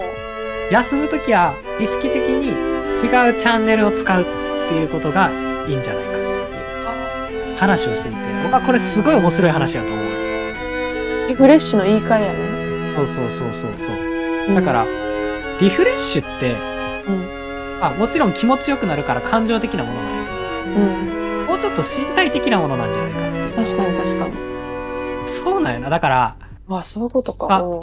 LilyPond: <<
  \new Staff \with { instrumentName = "violin" } { \time 4/4 \tempo 4 = 74 e''2 d''4 e''4~ | e''4 d''4 e''4 d''4 | e''4 fis''4 g''2 | fis''2 e''2~ |
e''4 gis''4 fis''2 | gis''4 f''2. | fis''2 e''4 d''4 | cis''8 d''16 e''16 cis''4 b'2 | }
  \new Staff \with { instrumentName = "violin" } { \time 4/4 cis''4 c''4 b'8 a'8 g'4 | a'4 g'2.~ | g'4 a'4 b'2 | c''4 b'8 a'8 gis'2~ |
gis'4 b'4 c''4 cis''4 | dis''4 cis''2.~ | cis''8 b'8 cis''8 ais'8 b'8 cis''4 b'8~ | b'4 ais'4 fis'2 | }
  \new Staff \with { instrumentName = "viola" } { \time 4/4 a'2 g'8 fis'8 e'8 d'8 | c'4 d'4 c'4 g4 | c'2 b4 e'4~ | e'4 dis'4 b2~ |
b4 e'4 fis'8 gis'8 a'4 | gis'1 | cis'4 fis'16 e'4~ e'16 cis'8 d'8 fis'8 | g'8 cis'8 fis'8 e'8 d'2 | }
  \new Staff \with { instrumentName = "cello" } { \time 4/4 a2 b4 c'8 b8 | a4 b4 c'4 b4 | c'4 a4 g8 fis8 e4 | a4 b4 e2~ |
e4 e'4 dis'4 cis'4 | c'4 cis'2 b4 | ais8 gis8 ais8 fis8 gis8 ais8 b4 | e4 fis4 b,2 | }
>>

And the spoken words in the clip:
休む時は意識的に違うチャンネルを使うっていうことがいいんじゃないかっていうあ話をしていて僕はこれすごい面白い話だと思うリフレッシュの言い換えやね。そうそうそうそうそううんだか、ら、リフレッシュって、うん。まあ、もちろん気持ちよくなるから感情的なものなんやけどうん。もうちょっと身体的なものなんじゃないかっていうか確かに確かに。そうなんやなだからあ、そういうことか。